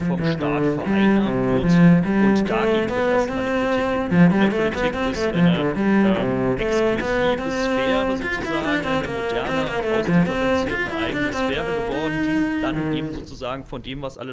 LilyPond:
\new Staff \with { instrumentName = "cello" } { \time 4/4 \tempo 4 = 146 f8 e8 d4 g4 c4 | f4 g4 a4 b4 | c'2 f8 g8 a8 b8 | c'8 a8 f8 d8 g4 c4 |
a4 b4 c'2 | f'8 e'8 d'8 c'8 ais4 c'8 ais8 | a8 f8 c'4 f'8 e'8 d'8 c'8 | ais4 dis'2 dis4 | }